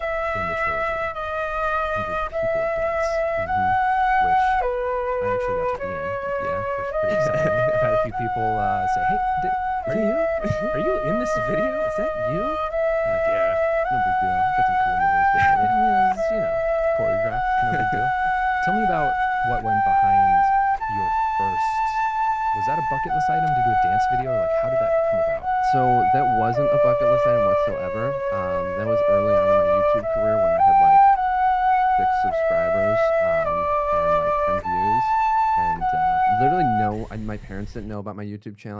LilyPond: \new Staff \with { instrumentName = "flute" } { \time 4/4 \tempo 4 = 52 e''4 dis''4 e''4 fis''4 | b'4 cis''4 dis''4 fis''4~ | fis''8 e''8 dis''2 e''4 | fis''4 g''8 fis''8 e''4 fis''4~ |
fis''4 g''4 a''2 | fis''4 e''4 fis''4 d''4 | cis''4 d''4 e''8 g''8 fis''4 | e''4 d''4 a''4 fis''4 | }